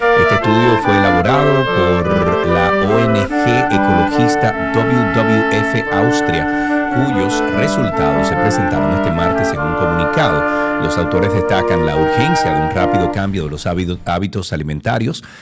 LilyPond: <<
  \new Staff \with { instrumentName = "flute" } { \time 4/4 \tempo 4 = 146 f''8 e''8 a''4 g''8 f''8 e''4 | d''2. e''4 | fis''4 g''4 fis''4 e''4~ | e''2~ e''16 fis''4.~ fis''16~ |
fis''2~ fis''16 e''4.~ e''16~ | e''16 f''8 g''8 e''2 d''8.~ | d''1~ | d''4 g''2 f''4 | }
  \new Staff \with { instrumentName = "oboe" } { \time 4/4 d''4 c''4 d''4 c''4~ | c''4 b'8 c''8 d''4 c''8 b'8 | a'4 b'4 a'2~ | a'1~ |
a'4~ a'16 b'2 a'8.~ | a'4~ a'16 ais'4 a'8 g'8 f'8.~ | f'1 | ais'1 | }
  \new Staff \with { instrumentName = "clarinet" } { \time 4/4 ais'4 f'8 e'8 d'4 g'4 | a'4 g'2. | d'2. cis'4~ | cis'2~ cis'16 d'4.~ d'16~ |
d'2.~ d'16 cis'8.~ | cis'16 d'2 cis'4 d'8.~ | d'1 | f'4 dis'2 f'4 | }
  \new Staff \with { instrumentName = "bassoon" } { \time 4/4 ais4 a4 b4 c'4 | f4 g8 a8 b8 g8 c'4 | d'4 g4 d4 a4~ | a2~ a16 d4.~ d16~ |
d16 d'8 cis'8 b8 a8 g4 a8 g16~ | g16 f4 g4 a4 d8.~ | d2. ais4~ | ais4 dis4 dis'4 d'4 | }
>>